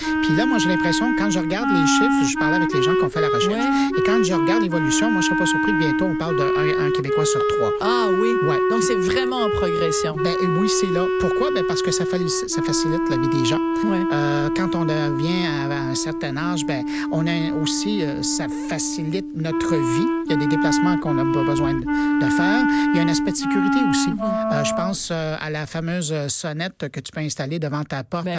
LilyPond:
\new Staff \with { instrumentName = "clarinet" } { \time 4/4 \tempo 4 = 77 dis'2 cis'4 dis'8 fis'8 | gis'8 cis'8 fis'8 e'8 dis'2 | fis'4 gis'4 fis'2 | gis'4 fis'2. |
e'1~ | e'4 d'2.~ | d'4 e'4 d'4 e'4 | d'2 cis'4 a4 | }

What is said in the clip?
Puis là, moi j'ai l'impression quand je regarde les chiffres, je parlais avec les gens qui ont fait la recherche, et quand je regarde l'évolution, moi je serais pas surpris que bientôt on parle d'un un Québécois sur trois. Ah oui. Ouais. Donc c'est vraiment en progression. Ben oui, c'est là. Pourquoi? Ben parce que ça, ça facilite la vie des gens. Ouais. Euh, quand on devient à, un certain âge, ben on a aussi euh, ça facilite notre vie. Il y a des déplacements qu'on a besoin de, faire. Il y a un aspect de sécurité aussi. Mm-hmm. euh, je pense à la fameuse sonnette que tu peux installer devant ta porte ben